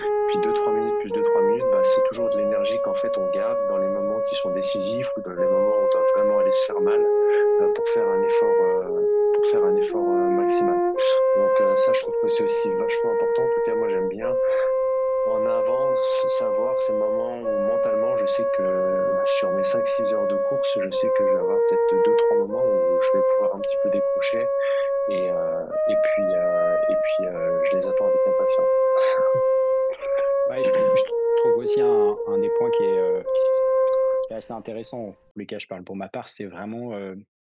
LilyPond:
\new Staff \with { instrumentName = "horn" } { \time 4/4 \tempo 4 = 56 gis'4 ais'8 c''8 cis''2~ | cis''4 c''4~ c''16 gis'4 ais'8.~ | ais'16 gis'4 f'4 c''4 ais'8.~ | ais'4~ ais'16 c''2~ c''8.~ |
c''16 cis''2.~ cis''16 c''8 | ais'4 c''4 cis''2 | dis''4. cis''8 c''2 | cis''8 c''8 ais'8 gis'8 ais'4 c''4 | }